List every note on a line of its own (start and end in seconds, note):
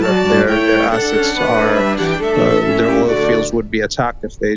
0.00 0.23 F#3
0.00 0.46 F#4
0.00 0.47 D5
0.00 0.43 A5
0.23 0.45 G2
0.45 0.88 A3
0.45 0.90 E4
0.45 0.90 C#5
0.45 0.91 G5
0.90 2.64 D4
0.90 1.13 D4
0.90 1.34 A4
0.90 1.74 F#5
1.15 1.35 C#4
1.35 1.55 B3
1.35 1.97 B4
1.55 1.76 A3
1.74 1.98 G3
1.74 1.96 E5
1.97 2.20 E3
1.97 2.19 G4
1.97 2.09 F#5
2.10 2.21 G5
2.19 2.63 A3
2.19 2.84 A4
2.19 3.08 E5
2.64 3.08 A2
2.64 3.06 C#4
2.86 3.07 G4
3.06 3.51 D3
3.06 3.49 A3
3.06 3.50 F#4
3.06 3.51 D5